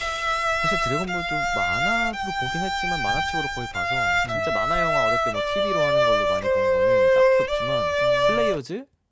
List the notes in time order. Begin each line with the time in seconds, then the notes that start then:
0.00 E5
1.07 F5
2.12 G5
3.74 F5
4.28 E5
5.33 D5
6.42 C5
7.47 D5